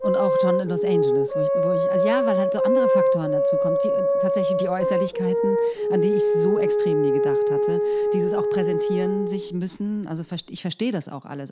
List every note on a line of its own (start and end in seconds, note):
0.00 0.64 C5
0.65 1.28 G#4
1.28 2.56 C#5
2.56 3.19 C5
3.21 4.77 C#5
4.77 5.09 C5
5.13 5.76 A#4
5.76 9.59 G#4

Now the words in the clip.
Und auch schon in Los Angeles, wo ich, wo ich, also ja, weil halt so andere Faktoren dazu kommen. Die, tatsächlich die Äußerlichkeiten, an die ich so extrem nie gedacht hatte. Dieses auch präsentieren sich müssen. Also ich verstehe das auch alles.